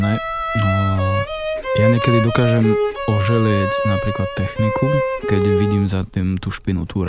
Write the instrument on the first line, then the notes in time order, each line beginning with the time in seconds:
violin
0.00 E5
0.98 C#5
1.26 D#5
1.63 C5
1.95 C#5
2.26 D#5
2.62 G#4
2.95 C#5
4.55 C5
5.21 G#4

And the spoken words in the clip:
ne. No, ja niekedy dokážem oželieť napríklad techniku, keď vidím za tým tú špinu, tú